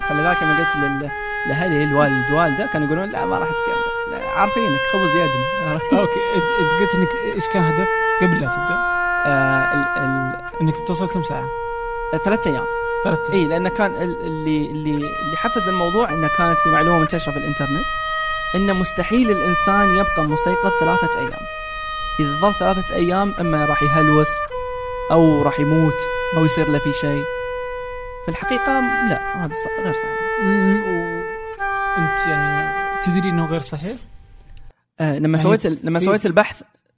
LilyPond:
\new Staff \with { instrumentName = "oboe" } { \time 4/4 \tempo 4 = 57 g'4 gis'2 ais'4 | c''4. ais'4. a'4 | f'2 ais'2~ | ais'2~ ais'16 dis''4 d''8.~ |
d''16 dis''2 d''4 ais'8.~ | ais'16 dis''2 d''4 b'8.~ | b'2. g'4 | a'2 g'2 | }